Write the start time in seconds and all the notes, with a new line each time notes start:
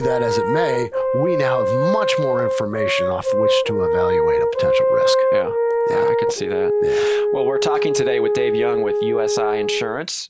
0.00 A#4
0.91 C5
2.72 C#5
3.23 C5
3.64 A#4
4.53 C5
5.44 A#4
6.36 G#4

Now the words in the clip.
that as it may, we now have much more information off which to evaluate a potential risk. Yeah. Yeah, I could see that. Yeah. Well, we're talking today with Dave Young with USI Insurance